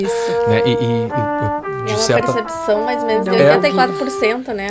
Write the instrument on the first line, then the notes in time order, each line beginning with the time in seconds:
trombone
0.03 A#3
1.09 D4
1.62 G4
2.20 F4
2.45 E4
2.73 D4
3.26 G4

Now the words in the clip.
Isso. Né? E, e, e é uma certa... percepção mais ou menos de 84%, é, né?